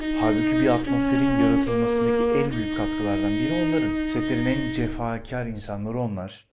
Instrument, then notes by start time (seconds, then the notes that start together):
viola
0.00 D#4
0.86 C#4
1.67 A#3
2.50 D#4